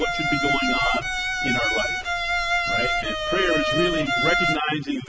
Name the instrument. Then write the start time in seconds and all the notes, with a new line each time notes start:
violin
0.00 F5
1.01 F#5
2.04 F5
3.03 D#5
4.05 F5